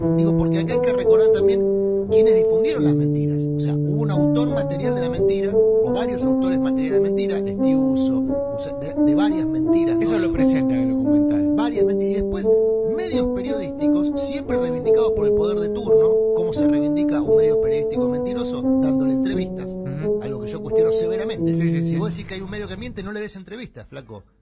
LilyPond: \new Staff \with { instrumentName = "tuba" } { \time 4/4 \tempo 4 = 87 e4 b8 a8 g4 a4 | d2 d'8 cis'8 b8 g8 | a8 b8 c'4 g4 c'4 | cis'4 d'8 dis'8 e'4 c'4 |
d'4 g4 a4 b8 cis'8 | d'8 cis'8 b8 a8 gis4 a4 | d'4 a4 b4 c'4 | fis4 gis4 a4 e4 | }